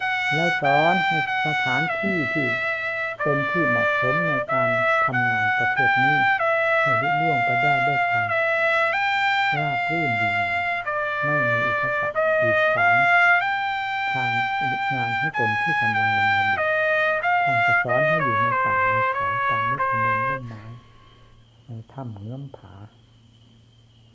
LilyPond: \new Staff \with { instrumentName = "trumpet" } { \time 4/4 \tempo 4 = 94 fis''4 g''4 fis''4 e''4~ | e''4 d''2 e''4 | fis''4 g''4 e''4 f''4~ | f''4 e''4 g''4 f''4~ |
f''4 d''2 dis''4 | f''4 g''2. | gis''4 g''4 dis''4 f''4 | dis''8 cis''8 c''4 cis''4 c''4 | }